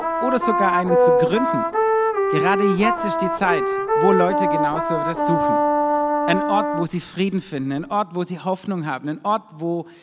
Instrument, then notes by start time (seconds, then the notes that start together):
trombone
0.00 E4
0.40 F4
0.87 B3
1.31 E4
1.73 A4
2.13 G4
2.82 F4
2.97 E4
3.46 G4
3.88 A4
4.28 D4
4.75 E4
5.15 D4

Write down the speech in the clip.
oder sogar einen zu gründen. Gerade jetzt ist die Zeit, wo Leute genauso das suchen. Ein Ort, wo sie Frieden finden, ein Ort, wo sie Hoffnung haben, ein Ort, wo